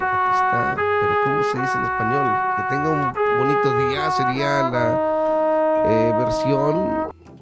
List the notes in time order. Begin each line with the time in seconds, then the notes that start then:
0.00 F#4
0.77 G#4
1.56 F#4
3.15 G#4
3.95 F#4
4.35 E4
4.72 D#4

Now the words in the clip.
Aquí está. Pero ¿cómo se dice en español? Que tenga un bonito día sería la eh, versión.